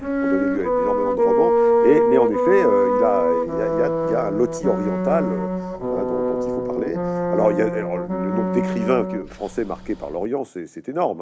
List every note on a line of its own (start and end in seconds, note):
0.00 0.58 C#4
0.62 1.16 B3
1.16 2.31 A#3
2.31 3.46 B3
3.46 4.61 E3
4.62 5.77 F#3
5.78 6.92 B2
6.92 8.07 F3
8.07 9.23 F#3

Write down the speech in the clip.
ont donné lieu à énormément de romans. Et mais en effet, il a il y a, y a, un Loti oriental. Hein, dont, il faut parler. Alors, il y a le nombre d'écrivains français marqués par l'Orient, c'est énorme.